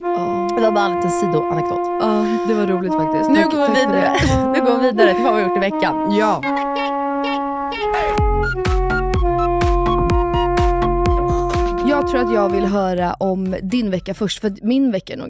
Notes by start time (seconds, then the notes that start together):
0.00 F4
2.84 D#4
3.54 C#4
4.23 C4
4.93 F4
5.66 D#4
6.37 C#4
7.76 G#4
8.50 F#4
9.17 F4